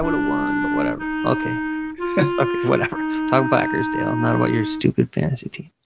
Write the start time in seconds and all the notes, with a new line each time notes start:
0.01 D4
0.96 D#4
1.98 F4
2.89 D#4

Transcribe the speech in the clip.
would have won, but whatever. Okay. okay, whatever. Talk Packers, Dale, not about your stupid fantasy team.